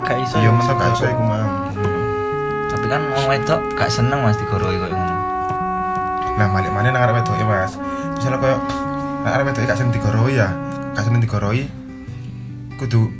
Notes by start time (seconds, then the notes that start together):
0.00 F#4
0.31 F4
1.03 D#4
1.39 C#4
1.74 G#4
4.89 F#4
7.72 C#4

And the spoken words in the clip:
gak iso iya ya mentok gak iso iku mang. Ngono. Tapi kan wong wedok gak seneng Mas digoroi koyo ngono. lah balik mana nang arek wedok mas. Misalnya koyo arek wedok gak seneng digoroi ya. Gak seneng digoroi kudu